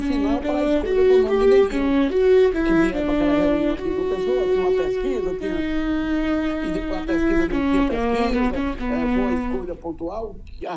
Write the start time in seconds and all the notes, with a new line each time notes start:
0.00 C#4
0.42 D4
0.85 F#4
1.27 G4
1.71 C#4
2.10 F#4
2.53 E4
2.93 D4
3.78 F#4
5.40 D#4
7.07 E4
7.51 C#4
7.91 A#3
8.32 B3
8.54 C#4
8.79 B3